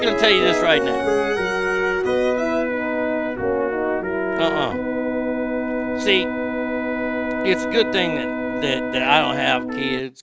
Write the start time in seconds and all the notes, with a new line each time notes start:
0.00 C#4 E4 G#4 E5
0.37 B3 D#4
0.68 A#3 C#4 F#4 F#5
1.03 G#3 G#4
1.36 F#3 F#4 A#4
2.04 B3 B4 D#5
2.37 E4 E5
2.69 D#4 F#5
3.36 A#3 C#4 F#4
3.70 D#4
4.00 F#3 E4 A#4
4.70 B3 D#4 B4
9.68 A4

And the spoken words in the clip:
going to tell you this right now. Uh-uh. See, it's a good thing that that, that I don't have kids